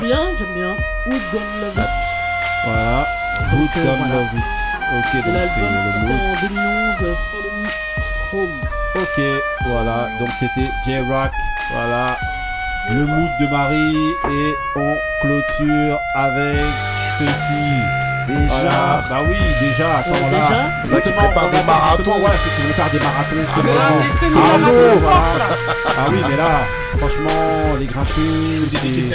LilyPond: \new Staff \with { instrumentName = "trumpet" } { \time 4/4 \tempo 4 = 69 dis''2 f''2 | g''4 gis''8 g''8 f''4 g''8 f''8 | dis''2 d''4 g''4~ | g''4 gis''4 fis''4 f''4 |
cis''4 dis''4 f''4 fis''4 | f''4 fis''4 dis''4 f''4 | dis''8 f''16 fis''16 dis''2 cis''4 | gis'4 ais'4 b'4 gis'4 | }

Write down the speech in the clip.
bien, j'aime bien. Don't Love It? Voilà. Euh, Don't voilà. Love It? Ok, donc c'est le sorti mood. en 2011, Follow Me Home. Ok, voilà, donc c'était J-Rock, voilà, le mood de Marie, et on clôture avec ceci. Déjà Voilà, Bah oui, déjà, attends là. déjà a qui Justement, préparent on des marathons. justement, Voilà, ceux qui vont faire des marathons. Ah, mais là, Ah, voilà. là. Ah oui, mais là, franchement, les grincheux, c'est...